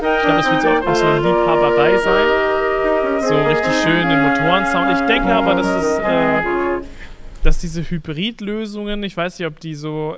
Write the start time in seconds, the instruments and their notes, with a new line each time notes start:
0.00 bassoon D#4, clarinet A#4, oboe D#5, flute G5
0.23 bassoon D4
0.42 bassoon C4, clarinet D#4
0.61 bassoon A#3, oboe D5
0.80 bassoon A3, clarinet F4, oboe C5, flute F5
0.98 flute D#5
1.22 bassoon A#3, oboe A#4, flute D5
2.01 bassoon D#3, clarinet G4, flute D#5
2.83 bassoon D#4
3.02 bassoon C#4
3.20 bassoon C4, clarinet G#4, oboe G#4
3.44 bassoon A#3
3.62 bassoon C4, clarinet D#4
3.82 bassoon G#3
4.01 clarinet C#4, bassoon C#4, flute F5
4.83 bassoon C#3
5.22 bassoon F#3, oboe A#4
5.43 bassoon F3
5.61 bassoon F#3, flute D#5
5.80 bassoon D#3
6.02 bassoon G#3, clarinet C4, oboe G#4
6.41 bassoon C#3, clarinet F4, flute C#5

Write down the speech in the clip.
ich glaube, das wird auch so eine Liebhaberei sein so richtig schön den Motorensound. Ich denke aber, dass das, äh, dass diese Hybridlösungen, ich weiß nicht, ob die so